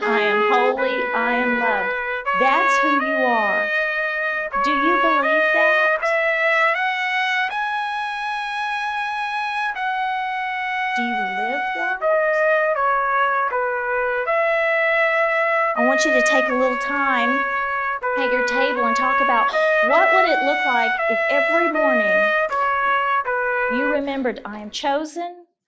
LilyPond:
\new Staff \with { instrumentName = "trumpet" } { \time 4/4 \tempo 4 = 80 gis'4 b'2 cis''4 | dis''2 cis''4 dis''4 | e''4 fis''4 gis''2~ | gis''4 fis''2. |
dis''4 cis''4 b'4 e''4~ | e''4 dis''4 cis''2 | b'4 cis''4 dis''8 e''8 fis''4 | e''4 dis''4 cis''4 b'4 | }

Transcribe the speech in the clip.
I am holy. I am loved. That's who you are. Do you believe that? Do you live that? I want you to take a little time at your table and talk about what would it look like if every morning you remembered I am chosen,